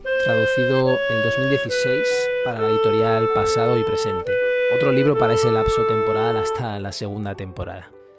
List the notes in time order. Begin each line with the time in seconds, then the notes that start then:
0.04 C5
0.85 C#5
1.68 B4
2.56 A4
4.25 B4
5.12 A4